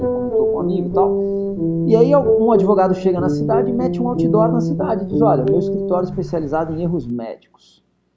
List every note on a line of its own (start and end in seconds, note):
0.00 0.30 B3
0.30 0.58 A3
0.58 0.90 F3
0.92 1.56 G3
1.56 2.21 E3
2.23 2.52 A3
2.52 2.83 G3
2.83 3.15 F#3
3.18 3.50 D3
3.50 3.79 G3
3.79 4.11 F3
4.15 4.77 E3
4.77 5.10 F#3
5.11 5.43 D3
5.43 6.07 G3